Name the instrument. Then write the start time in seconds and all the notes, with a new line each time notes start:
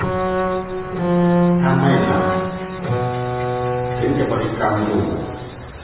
double bass
0.01 F#3
0.97 F3
1.90 F#3
2.87 B2